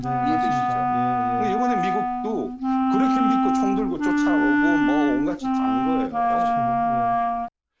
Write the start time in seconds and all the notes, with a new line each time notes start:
0.00 B3
2.59 C4
3.96 D4
5.40 C4
6.10 A#3